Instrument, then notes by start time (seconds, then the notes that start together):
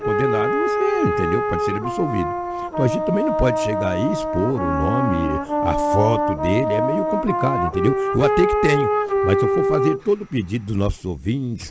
trombone
0.00 G#4
1.81 F4
2.71 D#4
4.56 C#4
5.47 D4
6.36 D#4
7.26 F4
7.72 G4
8.19 G#4
9.07 G4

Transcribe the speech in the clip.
condenado, você, entendeu? Pode ser absolvido. Então a gente também não pode chegar aí e expor o nome, a foto dele, é meio complicado, entendeu? Eu até que tenho. Mas se eu for fazer todo o pedido dos nossos ouvintes,